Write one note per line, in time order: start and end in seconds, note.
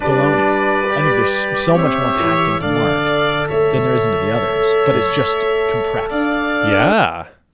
0.00 1.73 G3
0.00 0.86 D4
0.00 1.71 B4
0.00 1.74 D5
0.89 2.60 G4
1.73 2.17 C4
1.73 2.60 C#5
1.73 2.61 E5
2.18 2.60 E3
2.60 3.47 D3
2.60 6.93 A4
2.60 3.47 D5
2.60 3.48 F5
3.48 6.11 A3
3.48 6.09 C#5
3.48 6.09 E5
6.09 6.93 D4
6.09 6.93 D5
6.09 6.93 F5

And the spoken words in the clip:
Baloney. I think there's so much more packed into Mark than there is into the others, but it's just compressed. Yeah.